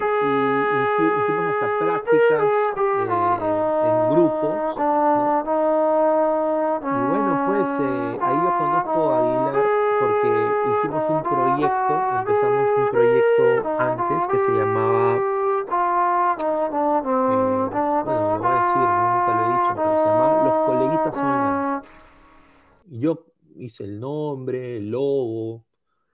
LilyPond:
\new Staff \with { instrumentName = "trombone" } { \time 4/4 \tempo 4 = 88 gis'2. ais'8 gis'8 | g'8 f'8 dis'2 d'4 | dis'2 cis'2 | f'4 dis'4 gis'2 |
dis'8 f'8 fis'4 gis'4 ais'4 | dis'8 f'8 g'2 f'4 | dis'8 d'8 c'4 d'8 dis'8 f'4~ | f'4 dis'2 cis'4 | }